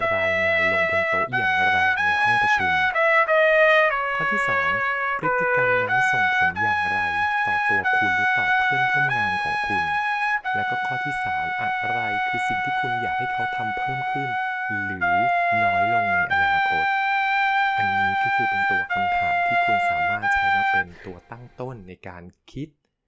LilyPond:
\new Staff \with { instrumentName = "trumpet" } { \time 4/4 \tempo 4 = 92 e''2 fis''4 gis''4 | fis''8 e''8 dis''4 cis''2 | b'4 fis''4 gis''2 | fis''2 gis''2 |
fis''1~ | fis''2. f''4~ | f''4 g''2.~ | g''4 f''2 g''4 | }